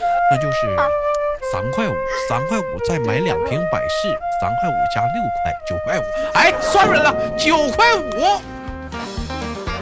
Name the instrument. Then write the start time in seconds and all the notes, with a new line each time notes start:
flute
0.00 F5
0.35 D#5
0.67 D5
1.40 C5
2.78 A#4
3.48 D#5
4.19 F5
5.59 D#5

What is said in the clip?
那就是啊三块五，三块五再买两瓶百事，三块五加六块，九块五，哎，算出来了，九块五，